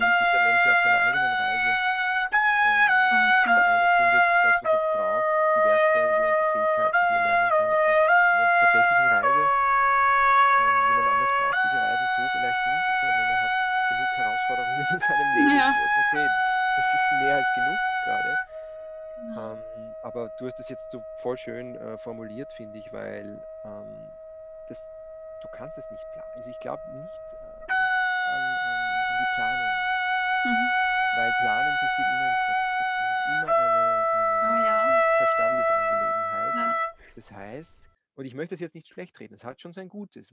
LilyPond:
\new Staff \with { instrumentName = "trumpet" } { \time 4/4 \tempo 4 = 52 f''4 fis''4 gis''8 fis''8 f''4 | dis''2 f''8 dis''8 f''4 | cis''2 fis''2~ | fis''4 gis''4 fis''2 |
dis''1~ | dis''1 | fis''1~ | fis''4 e''2. | }